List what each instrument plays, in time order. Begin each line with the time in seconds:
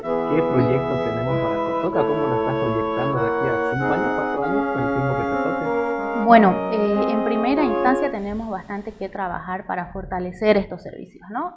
0.00 bassoon E3, saxophone B3 G#4, clarinet E5
1.23 bassoon G#3, saxophone E4 B4
1.89 bassoon A3, saxophone A4, clarinet C#5
2.54 saxophone C#5
3.14 bassoon A#3, clarinet F#5
3.75 bassoon C4, saxophone D#4 G#4
4.39 bassoon C#4, saxophone C#4, clarinet F5
5.31 bassoon C4
5.63 bassoon A#3, saxophone A#4
5.97 bassoon G#3
6.27 bassoon F#3, clarinet D#5
6.88 bassoon G#3, saxophone C4 G#4
7.51 bassoon C#3, saxophone F4, clarinet C#5